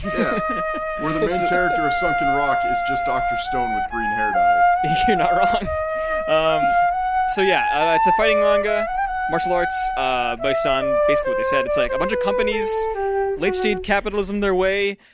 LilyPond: \new Staff \with { instrumentName = "flute" } { \time 4/4 \tempo 4 = 139 dis''2. f''4~ | f''1 | fis''4 gis''4 f''4 fis''4 | f''4 dis''2 f''4 |
fis''4 gis''4 a''4 d''4 | e''8 fis''16 g''16 fis''2. | e''4 d''4 c''4 d''8 c''8 | b'4 a'4 g'4 fis'4 | }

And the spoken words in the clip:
Yeah, where the main character of Sunken Rock is just Doctor Stone with green hair dye. You're not wrong. Um, so yeah, uh, it's a fighting manga, martial arts, uh, based on basically what they said. It's like a bunch of companies late stage capitalism their way